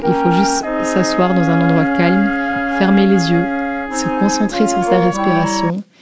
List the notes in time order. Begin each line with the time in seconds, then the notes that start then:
0.00 A#3 C#4 A#4 G5
0.61 C4 D#4 G#4 D#5
1.24 C#4 F5
2.49 C#3
3.27 C#4
3.87 C4 D#4 G#5
4.49 C#4 F4 F5
4.80 A#3 C#5
5.11 G3 E4 G5
5.43 A#5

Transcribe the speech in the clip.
Il faut juste s'asseoir dans un endroit calme, fermer les yeux, se concentrer sur sa respiration.